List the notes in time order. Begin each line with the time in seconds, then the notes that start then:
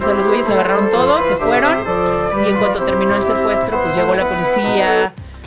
0.00 C4 E4 G4 C5
0.24 B3
0.44 A3 A4
0.68 G3
0.93 F3 F4
1.16 E3 B4
1.37 D3 G4 C5 E5
1.61 C3
1.85 F3 A4 D5
2.30 G3 G4 B4
2.54 F4
2.75 C3 E4 G4 C5
3.23 C4 E5
3.69 B3 C5 F#5
3.95 A3
4.16 B3 B4
4.62 B2 D#4
4.85 A4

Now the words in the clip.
o sea, los güeyes agarraron todo, se fueron. Y en cuanto terminó el secuestro, pues llegó la policía.